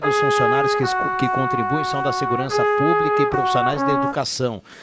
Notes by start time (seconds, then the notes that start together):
0.02 G#4
0.82 F#4
2.49 G#4
3.31 F#4
3.74 C#4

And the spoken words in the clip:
dos funcionários que, que contribuem são da segurança pública e profissionais da educação.